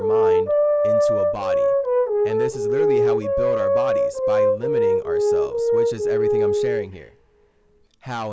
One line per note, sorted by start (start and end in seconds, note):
0.00 0.46 A4
0.46 1.38 D5
1.38 1.84 C#5
1.84 2.06 B4
2.06 2.29 G#4
2.29 2.52 A4
2.52 3.21 G#4
3.21 4.12 C#5
4.13 4.59 C5
4.59 5.03 A#4
5.03 5.49 G#4
5.50 5.96 A#4
5.96 6.87 G#4